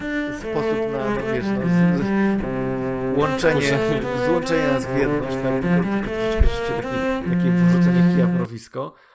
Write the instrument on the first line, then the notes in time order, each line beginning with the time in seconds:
cello
0.00 D4
0.42 A3
0.99 G#3
1.20 A3
1.41 G3
1.62 F3
1.99 G3
2.41 C3
3.21 C4
3.42 B3
3.63 A3
4.02 B3
4.42 C4
4.84 C3
5.03 D3
5.23 C3
5.62 F3
5.83 G3
6.05 A3
6.43 A#3
6.82 C4
7.24 F3